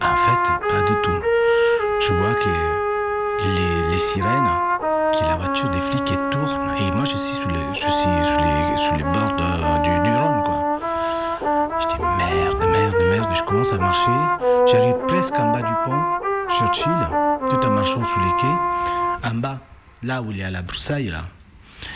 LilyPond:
\new Staff \with { instrumentName = "trombone" } { \time 4/4 \tempo 4 = 100 f'4 gis'4 ais'4 gis'4~ | gis'2. f'4 | dis'4 cis'2.~ | cis'4 d'2 cis'4 |
d'2 e'4 d'8 e'8 | f'8 g'8 a'8 ais'8 e'8 g'8 f'4 | b4 c'8 d'8 e'8 f'8 g'8 f'8 | e'8 d'8 c'4 f'2 | }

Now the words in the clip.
En fait, pas du tout. Je vois que les, les sirènes, que la voiture des flics elle tourne, et moi je suis sous les, je suis sous les, sous les bords du, du Rhône, quoi. Je dis merde, merde, merde. Je commence à marcher. J'arrive presque en bas du pont, Churchill, tout en marchant sous les quais. En bas, là où il y a la broussaille, là.